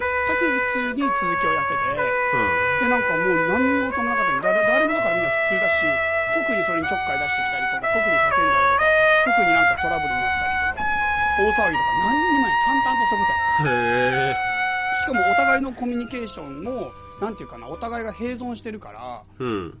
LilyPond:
\new Staff \with { instrumentName = "trumpet" } { \time 4/4 \tempo 4 = 123 b'2 cis''2 | b'1 | cis''4 dis''4 e''2~ | e''2 fis''2 |
e''4 cis''4 dis''4 f''4 | fis''2 gis''2 | ais''1 | gis''4 fis''2 f''4 | }